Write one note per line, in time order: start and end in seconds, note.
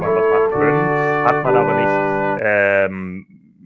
0.00 0.52 A3
0.00 0.51 E4
0.00 1.45 A4
0.00 0.48 C#5
0.50 1.45 D3
0.50 1.45 F#4
0.50 1.45 D5
1.45 2.39 G3
1.45 2.39 D4
1.45 2.39 G4
1.45 2.39 B4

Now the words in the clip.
man was machen können, hat man aber nicht. Ähm,